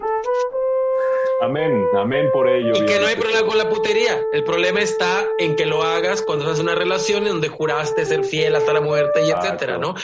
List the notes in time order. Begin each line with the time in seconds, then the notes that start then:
0.00 A4
0.24 B4
0.52 C5
1.56 B4
2.10 C5
2.61 D5
3.16 A4
7.58 A#4
7.83 A4
8.05 G4
8.35 A4
8.88 D5